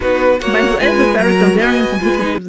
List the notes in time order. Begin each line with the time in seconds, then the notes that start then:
0.00 B3 D#4 F#4 B4
0.39 A#3 F#4 C#5 F#5
0.79 G#3 F4 B4 G#5
1.18 F#3 F#4 A#4 A#5
1.58 B3 D#5 G#5
2.00 G#3 F4 B4
2.19 D#4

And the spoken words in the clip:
Beim Duell wird Beric Dondarrion vom Bluthund